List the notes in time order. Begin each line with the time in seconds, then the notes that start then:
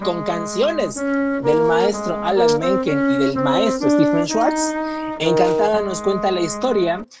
0.00 G#3
0.94 C#4
1.42 A#3
1.92 G#3
2.35 A#3
2.61 C4
2.85 C#4
3.34 C4
3.79 D4
4.29 D#4
5.20 D#3
5.72 G#3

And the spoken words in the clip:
con canciones del maestro Alan Menken y del maestro Stephen Schwartz. Encantada nos cuenta la historia